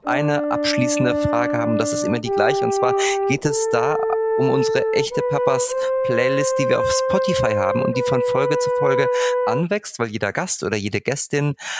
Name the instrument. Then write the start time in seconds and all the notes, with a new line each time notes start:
horn
0.04 D4
2.24 G4
3.43 A4
5.10 B4
5.67 C5
7.92 B4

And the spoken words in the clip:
eine abschließende Frage haben. Das ist immer die gleiche. Und zwar geht es da um unsere echte Papas Playlist, die wir auf Spotify haben und die von Folge zu Folge anwächst, weil jeder Gast oder jede Gästin